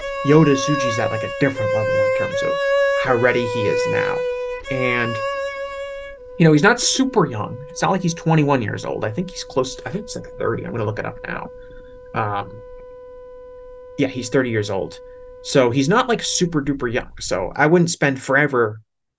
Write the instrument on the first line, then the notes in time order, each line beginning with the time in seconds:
violin
0.00 C#5
1.55 C5
2.30 C#5
3.07 B4
4.64 C#5
6.16 B4